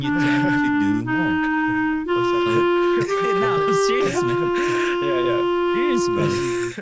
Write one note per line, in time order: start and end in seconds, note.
0.01 1.03 D4
1.03 2.05 D#4
2.05 3.07 F4
3.07 4.11 G4
4.12 6.71 F4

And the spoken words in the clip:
you tend to do more. Out. So, no, I'm serious, man. yeah, yeah. Serious, bro.